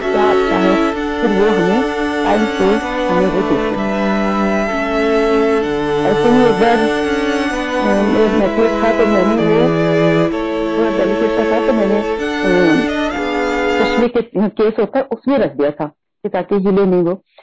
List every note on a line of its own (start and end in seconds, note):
0.00 0.93 C#4
0.00 0.47 F#4
0.00 2.81 A4
0.00 0.94 E5
0.47 0.94 E4
0.93 2.34 D4
0.93 4.69 D4
0.93 3.77 F#5
2.37 2.81 C#4
2.81 3.27 B3
2.81 4.65 B4
3.27 3.73 A3
3.75 4.69 G3
3.75 5.62 E5
4.65 5.60 C#4
4.65 7.46 A4
4.72 5.64 A3
5.60 6.58 D3
5.60 8.41 D4
5.60 8.44 F#5
6.58 7.04 D4
7.04 7.50 C#4
7.50 7.96 B3
7.50 9.36 B4
7.96 8.43 A3
8.43 9.37 G#3
8.43 12.18 E4
8.43 9.37 E5
9.36 10.30 E3
9.36 10.30 G#4
9.36 10.30 D5
10.30 12.17 A3
10.30 13.12 A4
10.30 12.18 C#5
12.17 13.11 D4
12.17 14.04 D4
12.17 12.88 F#5
12.88 13.10 D#5
13.10 14.04 G#4
13.10 14.04 F5
13.17 14.04 B3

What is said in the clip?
क्या अच्छा है, फिर वो हमें टाइम से हमें वो देते हैं। ऐसे ही एक बार मेरा नेकलेस था तो मैंने वो, थोड़ा डेलिकेट सा था तो मैंने चश्मे के केस होता है उसमें रख दिया था कि ताकि हिले नहीं वो